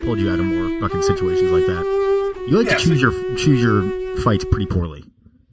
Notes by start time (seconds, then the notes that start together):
0.02 E4
0.89 G4
1.17 F#4
1.74 G4
2.35 F#4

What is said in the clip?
pulled you out of more fucking situations like that. You like Yeah, to choose so- your choose your fights pretty poorly.